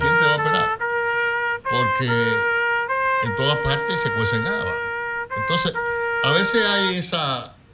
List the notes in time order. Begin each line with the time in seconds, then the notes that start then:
0.00 A#4
0.37 A4
0.79 A#4
1.64 C5
2.07 A#4
2.88 C5
3.25 A#4
5.29 C5
5.74 A#4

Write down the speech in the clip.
¿Quién te va a operar? Porque en todas partes se cuecen habas. Entonces, a veces hay esa,